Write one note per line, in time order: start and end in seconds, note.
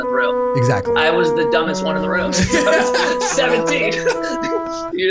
0.00 0.82 B3
0.84 1.64 A#3
1.64 2.46 F#3
2.46 3.28 B3
3.30 4.11 E3
4.11 4.92 E4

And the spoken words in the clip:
in the room. Exactly. I was the dumbest one in the room. since I was 17. you